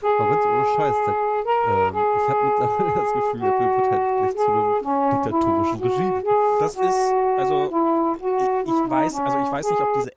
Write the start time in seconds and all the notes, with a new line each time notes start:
0.02 G#4
1.44 A#4
1.91 G#4
3.37 F#4
4.34 G#4
4.81 C#4
5.28 E4
5.77 F#4
6.22 G#4
6.73 F#4
7.68 E4
8.19 F#4
8.64 E4
8.87 D#4
9.10 C#4
9.61 G#4